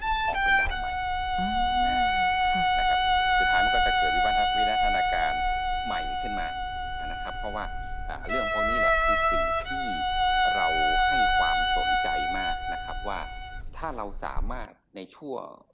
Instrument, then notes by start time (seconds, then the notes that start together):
violin
0.00 A5
0.34 G5
0.70 F#5
8.28 E5
9.64 F#5